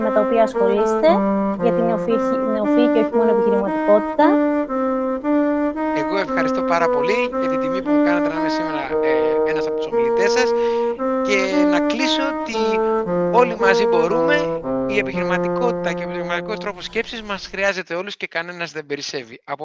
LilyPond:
\new Staff \with { instrumentName = "bassoon" } { \time 4/4 \tempo 4 = 115 c'4 ais8 a8 g4 f4 | c'4 d'4 ais4 dis'4 | d'4 c'4 d'4 dis'4 | c'4 b4 c'4 d'4 |
dis'4 dis2 ais4~ | ais4 c'4 d'4 dis'4 | a4 f4 ais4 e4 | c4 f2. | }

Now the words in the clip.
με τα οποία ασχολείστε, για την νεοφυή και όχι μόνο επιχειρηματικότητα. Εγώ ευχαριστώ πάρα πολύ για την τιμή που μου κάνατε να είμαι σήμερα ε, ένας από τους ομιλητές σας και να κλείσω ότι όλοι μαζί μπορούμε. Η επιχειρηματικότητα και ο επιχειρηματικός τρόπος σκέψης μας χρειάζεται όλους και κανένας δεν περισσεύει από